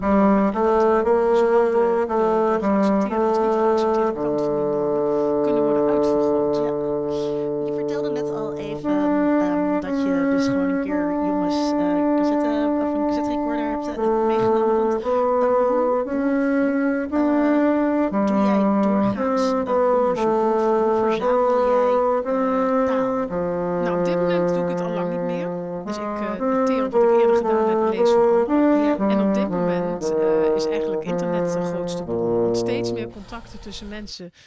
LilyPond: \new Staff \with { instrumentName = "bassoon" } { \time 4/4 \tempo 4 = 58 g8 a8 ais4 a8 g8 a4 | d1~ | d8 d'4 cis'4 d'4.~ | d'4. a4 b4 cis'8~ |
cis'8 d'4 g4 c'8 b8 a8~ | a8 b4 c'4 f4.~ | f4 gis8 c'8 ais8 a8 ais8 d'8 | g8 f8 dis4 f4 ais,4 | }